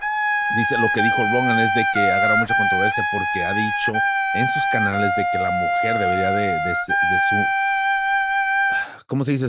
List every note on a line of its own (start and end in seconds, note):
0.00 0.97 G#5
0.97 1.94 G5
1.94 2.44 F5
2.48 2.92 G5
2.92 3.90 G#5
3.93 4.91 G5
4.92 6.88 F5
6.88 8.85 G5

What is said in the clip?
dice lo que dijo Rogan es de que agarra mucha controversia porque ha dicho en sus canales de que la mujer debería de, de, de su, ¿cómo se dice?